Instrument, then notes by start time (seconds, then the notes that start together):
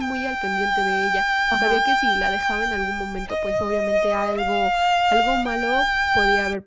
violin
0.00 G5
3.29 D#5
4.37 F5
5.45 G5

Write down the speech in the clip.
muy al pendiente de ella. Sabía que si la dejaba en algún momento, pues obviamente algo, algo malo podía haber